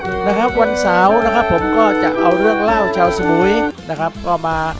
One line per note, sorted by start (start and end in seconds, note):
0.00 0.52 F#3
0.00 0.54 F#4
0.00 0.53 A#4
0.00 1.06 F#5
0.52 1.06 B3
0.52 1.07 B4
0.52 1.06 D5
1.06 1.59 C#4
1.06 2.14 A4
1.06 1.59 E5
1.06 1.60 G5
1.59 2.12 D#4
1.59 2.66 B4
1.59 2.13 F#5
2.14 2.66 E4
2.14 2.40 G4
2.14 2.67 G5
2.42 2.67 F#4
2.66 3.19 C#4
2.66 3.20 E4
2.66 3.71 A4
2.66 2.93 A5
2.94 3.17 G5
3.17 3.71 D4
3.17 3.71 F#5